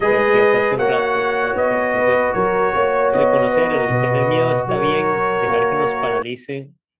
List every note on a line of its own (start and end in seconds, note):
0.00 0.78 G#3
0.00 0.79 G#4
0.00 0.78 B4
0.00 0.77 D#5
0.77 1.54 A#3
0.77 6.22 F#4
0.77 1.95 C#5
0.77 1.55 F#5
1.54 2.32 B3
1.54 2.33 D#5
1.95 2.34 B4
2.33 2.74 F#3
2.33 2.73 A#4
2.33 3.11 C#5
2.74 3.13 A#3
2.74 3.50 C#5
3.13 3.88 B3
3.13 4.67 D#5
3.50 3.69 B4
3.69 3.88 A#4
3.88 4.66 B2
3.88 4.67 B4
4.66 5.44 F#3
4.66 6.22 A#4
4.66 6.22 C#5
5.47 6.22 A#3